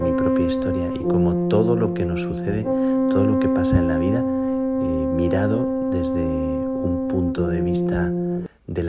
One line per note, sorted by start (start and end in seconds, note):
0.00 1.02 C4
1.02 2.60 F3
2.64 7.35 C4
7.35 8.41 F3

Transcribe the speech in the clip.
mi propia historia y como todo lo que nos sucede, todo lo que pasa en la vida, eh, mirado desde un punto de vista del